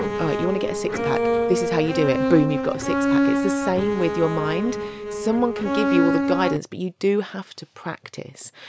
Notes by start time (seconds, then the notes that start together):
0.00 G#3
0.95 A#3
1.87 C4
2.82 C#4
3.76 G#3
5.63 C#4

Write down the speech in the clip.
all right, you want to get a six pack. This is how you do it. Boom, you've got a six pack. It's the same with your mind. Someone can give you all the guidance, but you do have to practice.